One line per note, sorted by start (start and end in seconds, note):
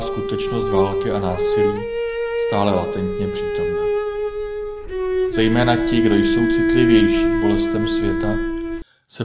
0.01 1.34 G4
1.34 1.76 G#4
1.76 2.64 A#4
2.64 4.84 G#4
4.89 5.32 F#4
5.32 8.82 E4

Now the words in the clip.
skutečnost války a násilí stále latentně přítomna. Zejména ti, kdo jsou citlivější k bolestem světa, se